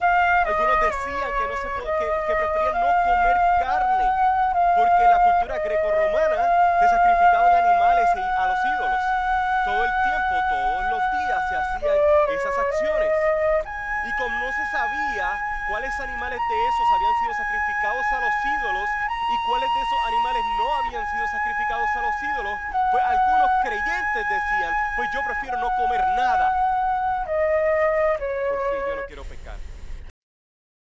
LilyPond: \new Staff \with { instrumentName = "flute" } { \time 4/4 \tempo 4 = 66 f''8 dis''8 cis''4 dis''4 f''4 | fis''4 f''4 dis''4 f''4~ | f''4 fis''2.~ | fis''4 d''8 cis''8 dis''4 gis''4~ |
gis''2 ais''4 gis''4~ | gis''4 ais''2 gis''4~ | gis''4 fis''4 gis''2 | fis''2 dis''4 cis''4 | }